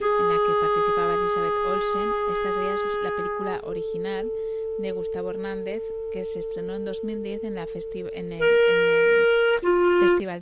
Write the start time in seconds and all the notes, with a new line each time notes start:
0.01 G#4
3.60 A4
8.38 A#4
9.62 F4